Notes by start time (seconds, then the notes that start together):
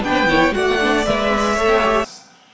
0.00 B3 D4 B4 G5
0.27 E4 C#5
0.51 A3 F#4 D5 F#5
0.80 D4
1.05 G#3 B4 E5
1.54 A3 A4 C#5
1.84 G4